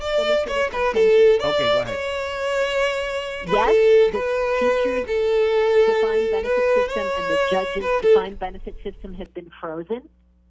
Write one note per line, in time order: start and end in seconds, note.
0.00 0.46 D5
0.47 0.70 C#5
0.72 0.94 B4
0.94 1.39 A4
1.39 1.85 D5
1.86 3.46 C#5
3.46 3.65 B4
3.65 4.11 A4
4.13 5.05 B4
5.07 6.43 A4
6.43 6.88 B4
6.88 7.80 C#5
7.81 8.02 B4
8.02 8.25 A4